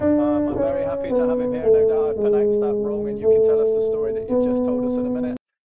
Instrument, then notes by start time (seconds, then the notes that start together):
tuba
0.00 D4
0.55 C#4
1.09 B3
1.62 A3
2.16 G#3
3.21 A3
4.29 B3